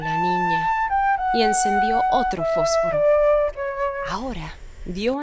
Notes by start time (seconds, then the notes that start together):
0.00 A5
0.89 G5
1.16 F#5
2.37 E5
2.92 D5
3.55 C#5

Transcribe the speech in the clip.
la niña y encendió otro fósforo. Ahora vio